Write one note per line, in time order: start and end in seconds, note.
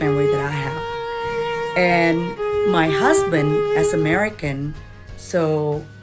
0.00 0.48 G#4
0.48 2.36 A#4
2.36 2.84 G#4
2.86 3.33 G4
3.34 4.29 G#4